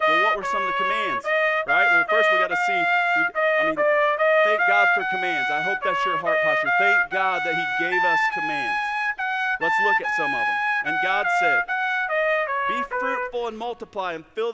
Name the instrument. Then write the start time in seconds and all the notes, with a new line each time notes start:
trumpet
0.00 D#5
0.41 C#5
1.23 D#5
1.67 F5
2.07 D#5
2.50 F5
3.34 D#5
3.76 D5
4.18 D#5
4.58 F5
4.99 F#5
5.81 C#5
6.25 D#5
6.65 F5
7.10 F#5
7.91 A5
8.31 G#5
9.17 F#5
9.60 A5
10.02 G#5
10.84 F#5
11.23 F5
11.67 F#5
12.08 D#5
12.46 C#5
12.91 B4